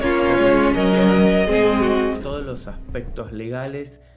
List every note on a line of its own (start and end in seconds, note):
0.00 0.37 A#3
0.00 1.46 C#4
0.00 0.74 F4
0.00 0.73 C#5
0.38 0.75 G#3
0.73 1.46 F#3
0.73 1.46 A#4
0.73 2.20 D#5
1.46 2.20 G#3
1.46 2.19 C4
1.46 1.80 G#4
1.80 2.17 F#4